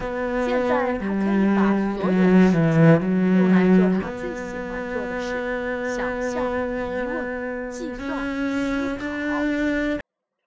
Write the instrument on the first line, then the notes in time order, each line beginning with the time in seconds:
cello
0.00 B3
1.00 G3
2.03 F#3
2.52 E3
3.00 F#3
4.03 B3
7.98 C#4
8.99 D4